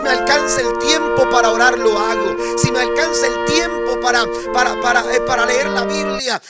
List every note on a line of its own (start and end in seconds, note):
0.00 0.59 A3
0.00 5.60 F4
0.00 0.61 C5
0.00 0.30 F5
0.30 0.60 D#5
0.61 1.78 A#3
0.61 1.78 A#4
0.61 1.77 D5
1.77 2.36 A3
1.77 2.36 C5
1.77 2.37 C5
2.36 4.41 A#3
2.36 4.43 A#4
2.36 4.42 D5
4.42 5.01 A3
4.42 5.01 C5
5.01 5.31 A#3
5.01 6.19 A#4
5.01 5.60 D5
5.31 5.60 A3
5.60 6.19 G3
5.60 6.19 G4
5.60 6.19 D#5